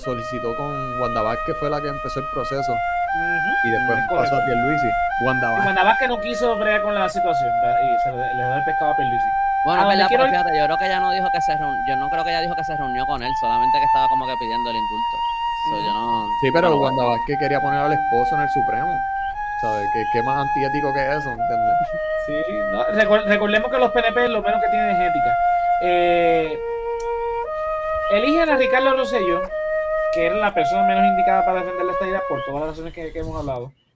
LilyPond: \new Staff \with { instrumentName = "flute" } { \time 4/4 \tempo 4 = 59 dis''2~ dis''8 f''8 g''4 | f''4 g''4 dis''4 f''4 | g''1~ | g''4 a''4 ais''2~ |
ais''4 g''2 gis''4~ | gis''4 f''8 dis''2~ dis''8 | f''2 ais'4 dis''4 | c''8 cis''8 dis''4 f''4 cis''4 | }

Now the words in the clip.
solicitó con Wanda que fue la que empezó el proceso. Y después pasó a Pierre Luis. Wanda Vázquez. no quiso bregar con la situación y se le, le dio el pescado a Pierre Bueno, verdad, fíjate, yo creo que ella no dijo que se reunió, yo no creo que ella dijo que se reunió con él, solamente que estaba como que pidiendo el indulto sí, pero Wanda Vázquez quería poner al esposo en el Supremo. ¿Sabes? ¿Qué, qué más antiético que eso? ¿Entiendes? Sí, recordemos que los PNP lo menos que tienen es ética. Eh, eligen a Ricardo Rosello, que es la persona menos indicada para defender la estadía por todas las razones que, hemos hablado.